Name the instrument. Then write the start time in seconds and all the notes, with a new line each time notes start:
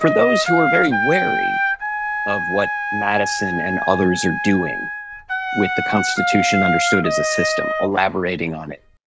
trumpet
0.00 D#5
0.45 F5
0.90 G5
1.78 G#5
5.28 F#5
6.16 F5
7.03 D#5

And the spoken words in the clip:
for those who are very wary of what Madison and others are doing with the Constitution understood as a system, elaborating on it,